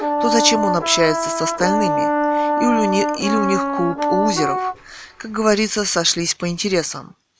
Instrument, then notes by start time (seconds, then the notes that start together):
trombone
0.00 D4
0.81 E4
1.61 D4
3.20 C#4
3.97 D4
4.35 F#4